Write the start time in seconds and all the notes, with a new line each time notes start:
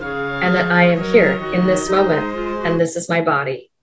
0.00 C#3 G#4 C#5 F5
0.49 F3
0.95 F#3 A#4 D#5
1.39 D#3 F#4
1.86 G#3 D#4 C5
2.33 F4
2.57 F#4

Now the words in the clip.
and that i am here in this moment and this is my body